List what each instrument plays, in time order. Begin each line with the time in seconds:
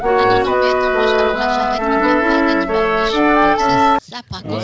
0.00 bassoon A#3, clarinet F#4, oboe C#5, flute F#5
0.45 bassoon B3, oboe B4, flute D#5
0.93 bassoon A3
1.32 bassoon G#3, clarinet B3, flute E5
1.78 bassoon A3, clarinet C#4, oboe A4
1.99 bassoon B3, clarinet D4
2.21 bassoon C#4, clarinet E4
2.67 bassoon A3, clarinet A4, oboe C#5
3.11 bassoon D4, oboe D5, flute F#5
3.35 flute G5
3.56 bassoon C#4, oboe E5, flute A5